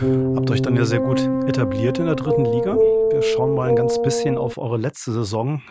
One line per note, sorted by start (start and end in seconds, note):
0.00 0.89 C3
0.89 2.25 C4
2.25 2.71 A#3
2.72 3.63 A3
3.65 4.54 A#3